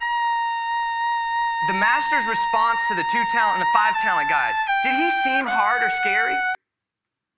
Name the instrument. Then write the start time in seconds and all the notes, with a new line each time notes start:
trumpet
0.00 A#5
3.94 A5
4.67 G5
5.46 F#5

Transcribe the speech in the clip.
The master's response to the two talent and the five talent guys, did he seem hard or scary?